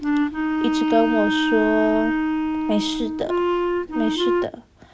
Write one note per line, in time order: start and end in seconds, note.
0.00 0.30 D4
0.31 3.25 D#4
3.25 3.85 F4
3.88 4.16 D#4
4.16 4.45 F4